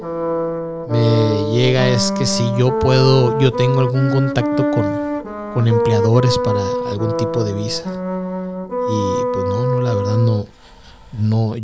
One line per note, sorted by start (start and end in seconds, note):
0.00 0.87 E3
0.87 1.74 D3
1.76 2.63 G3
2.64 3.50 A3
3.50 3.91 B3
3.91 4.35 C#4
4.38 5.23 D4
5.23 5.66 G#3
5.67 6.10 A#3
6.10 6.96 B3
6.96 7.83 E3
7.83 8.68 F#3
8.68 10.42 B3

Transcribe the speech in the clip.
me, llega es que si yo puedo, yo tengo algún contacto con, con empleadores para algún tipo de visa. Y pues no, no, la verdad no, no,